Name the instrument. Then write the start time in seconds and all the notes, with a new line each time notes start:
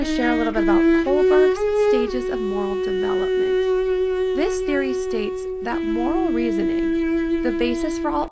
viola
0.01 D#4
0.55 E4
1.05 F#4
1.55 G#4
2.07 F#4
5.70 E4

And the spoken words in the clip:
to share a little bit about Kohlberg's stages of moral development. This theory states that moral reasoning, the basis for all